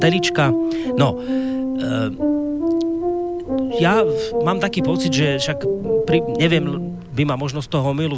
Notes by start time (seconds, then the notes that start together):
0.00 F4
0.43 E4
0.84 B3
1.26 C4
2.19 D4
2.59 E4
3.01 F4
3.48 C4
3.70 A#3
3.90 A3
4.31 A#3
4.77 C4
5.21 C#4
5.61 G3
5.84 A3
6.07 A#3
6.50 F3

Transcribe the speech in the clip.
Telička. No, e, ja mám taký pocit, že však pri, neviem, by ma možno z toho milu